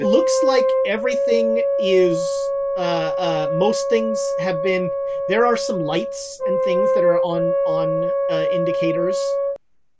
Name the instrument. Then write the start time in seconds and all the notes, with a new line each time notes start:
horn
0.00 C5
0.94 C#5
6.39 C5
7.30 C#5